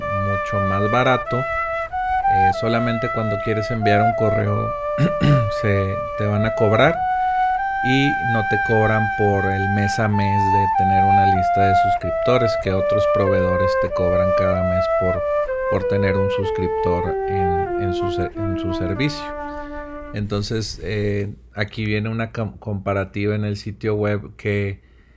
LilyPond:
\new Staff \with { instrumentName = "flute" } { \time 4/4 \tempo 4 = 95 d''2 e''4 fis''8 g''8 | e''2 f''8 e''8 d''4~ | d''2 e''4 fis''4 | g''1 |
a''4 g''4 f''4 e''4 | d''4 c''4 d''4 e''4 | d''8 c''8 b'4 a'4 g'4 | f'4 e'4 d'2 | }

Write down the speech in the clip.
mucho más barato. Eh, solamente cuando quieres enviar un correo se te van a cobrar y no te cobran por el mes a mes de tener una lista de suscriptores que otros proveedores te cobran cada mes por, por tener un suscriptor en, en, su, servicio. Entonces eh, aquí viene una comparativa en el sitio web que